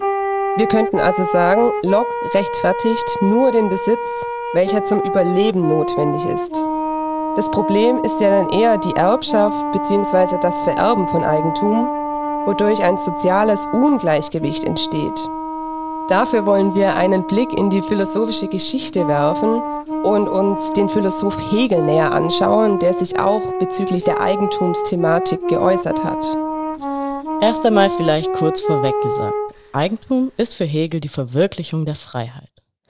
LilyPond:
\new Staff \with { instrumentName = "saxophone" } { \time 4/4 \tempo 4 = 65 g'4 gis'4 ais'2~ | ais'4 g'4 f'4 dis'4~ | dis'2 d'2~ | d'2.~ d'8 dis'8~ |
dis'1~ | dis'8 d'4 dis'2 f'8~ | f'4 fis'4 gis'4 fis'8 f'8 | dis'4 cis'8 dis'8 f'8 fis'8 gis'4 | }